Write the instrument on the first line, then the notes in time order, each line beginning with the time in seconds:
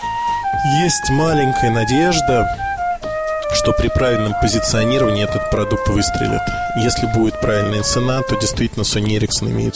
flute
0.00 A#5
0.43 G5
0.85 G#5
1.30 G5
1.72 G#5
1.92 G5
2.13 F5
2.57 G5
2.76 F5
3.01 D#5
3.42 D5
3.86 D#5
4.29 F5
4.50 D#5
4.72 D5
5.15 D#5
5.55 C5
5.97 F5
7.28 D#5
7.70 C#5
8.15 C5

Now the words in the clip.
Есть маленькая надежда, что при правильном позиционировании этот продукт выстрелит. Если будет правильная цена, то действительно Sony Ericsson имеет